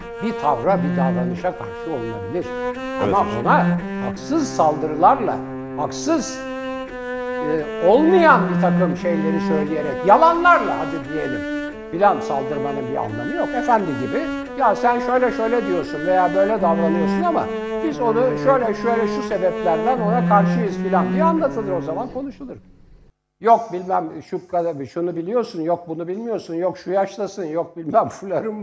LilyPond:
\new Staff \with { instrumentName = "cello" } { \time 4/4 \tempo 4 = 87 ais4 f4 ais4. b8 | c'8 gis8 f8 g8 c2~ | c4 c'4 b4 a8 g8 | f4 g4 b4 cis'4 |
d'4 a2 d'4 | cis'4 b4 cis'4 d'4 | g4 a4 d4 gis4 | a4 f4 fis4 cis4 | }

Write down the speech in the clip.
Bir tavra, bir davranışa karşı olunabilir. Evet ama hocam. ona haksız saldırılarla, haksız e, olmayan bir takım şeyleri söyleyerek, yalanlarla hadi diyelim filan saldırmanın bir anlamı yok. Efendi gibi ya sen şöyle şöyle diyorsun veya böyle davranıyorsun ama biz onu şöyle şöyle şu sebeplerden ona karşıyız filan diye anlatılır o zaman konuşulur. Yok bilmem şu kadar şunu biliyorsun, yok bunu bilmiyorsun, yok şu yaştasın, yok bilmem fularım